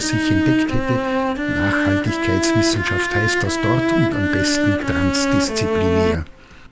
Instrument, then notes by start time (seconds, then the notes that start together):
cello
0.00 D#4
0.68 C4
1.36 D4
2.06 E4
2.76 F4
3.45 E4
4.11 D4
4.82 C#4
5.48 A3